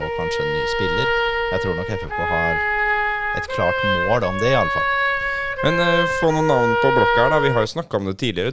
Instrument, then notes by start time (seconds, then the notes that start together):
oboe
0.00 A#4
2.09 G#4
3.48 C5
4.22 C#5
5.56 C5
6.28 A#4